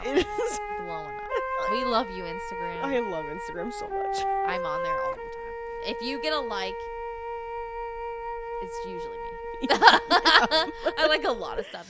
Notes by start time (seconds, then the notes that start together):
0.02 G#4
1.29 C5
1.93 A#4
3.55 G#4
3.89 G4
4.50 C5
5.16 A#4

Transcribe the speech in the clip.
It is. blowing up. We love you, Instagram. I love Instagram so much. I'm on there all the time. If you get a like, it's usually me. I like a lot of stuff.